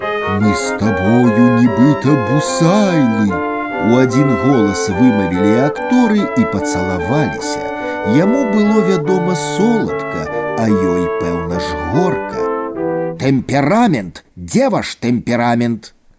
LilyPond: <<
  \new Staff \with { instrumentName = "trumpet" } { \time 4/4 \tempo 4 = 146 dis''4 f''4 g''4 gis''4 | ais''4 gis''4 g''2 | f''2 e''4 fis''4 | g''4 fis''4 g''4 e''4 |
fis''4 g''4 fis''2 | e''2 fis''2 | e''4 d''4 cis''2 | d''4 b'4 a'4 g'4 | }
  \new Staff \with { instrumentName = "horn" } { \time 4/4 c''8 ais'8 gis'4 cis''4 c''4 | cis''4 c''2~ c''8 ais'8 | a'4 g'2 a'4 | b'4 c''4 b'4 a'4~ |
a'2. b'4~ | b'4 a'2.~ | a'4 f'8 g'8 a'2~ | a'4 g'4 e'2 | }
  \new Staff \with { instrumentName = "trombone" } { \time 4/4 gis'8 fis'8 f'8 dis'8 cis'8 dis'8 f'4 | e'4 f'2 e'4 | f'4 d'4 c'2 | d'4 a'4 d'4 e'4 |
d'4 a4 d'2~ | d'4 cis'4 d'2 | cis'4 d'4 e'2 | d'2 c'4 b4 | }
  \new Staff \with { instrumentName = "tuba" } { \time 4/4 gis4 cis'8 c'8 ais4 gis4 | g4 gis8 ais8 c'2 | d'4 b4 c'4 a4 | g4 a4 b4 cis'4 |
d'4 cis'4 d'8 cis'8 b8 a8 | g4 a4 d2 | a4 ais4 a2 | fis4 g4 a4 e4 | }
>>